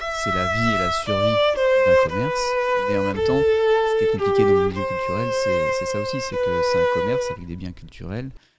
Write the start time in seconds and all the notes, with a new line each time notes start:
0.00 E5
1.06 D5
1.56 C5
2.09 B4
3.15 A4
4.18 G4
4.75 C5
6.32 B4